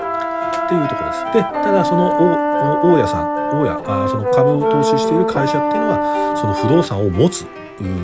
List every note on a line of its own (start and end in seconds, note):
0.00 1.52 E4
1.52 3.83 D4
3.84 4.21 C4
4.21 4.58 B3
4.58 5.35 A3
5.37 6.91 D4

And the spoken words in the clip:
っていうところです。でただその大家さん大家あその株を投資している会社っていうのはその不動産を持つ